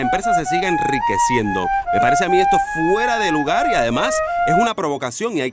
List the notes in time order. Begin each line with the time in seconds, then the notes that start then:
0.00 F#5
0.22 F5
0.43 F#5
0.62 G#5
1.00 A#5
1.43 G#5
1.63 G5
1.85 F5
2.26 G5
2.64 G#5
3.46 F5
3.91 D#5
4.26 F5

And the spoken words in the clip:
empresa se siga enriqueciendo. Me parece a mí esto fuera de lugar y además es una provocación y hay